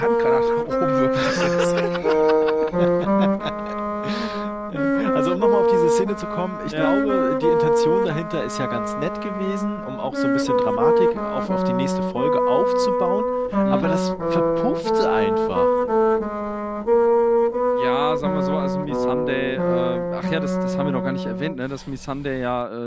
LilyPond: \new Staff \with { instrumentName = "bassoon" } { \time 4/4 \tempo 4 = 89 ais4 c'4 f4 dis4 | f8 g8 gis2 cis'8 c'8 | ais4 gis4 cis'8 c'8 ais4 | gis2. cis'8 b8 |
ais8 gis8 fis4 b2 | g8 fis8 e4 a4 b8 a8 | gis4 ais4 b4 fis4 | b,4 f4 fis2 | }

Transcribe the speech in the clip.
Handgranate nach oben wirft. Also um nochmal auf diese Szene zu kommen, ich Ja. glaube, die Intention dahinter ist ja ganz nett gewesen, um auch so ein bisschen Dramatik auf, auf die nächste Folge aufzubauen, Mhm. aber das verpuffte einfach. Ja, sagen wir so, also Miss Sunday, äh, ach ja, das, das haben wir noch gar nicht erwähnt, ne, dass Miss Sunday ja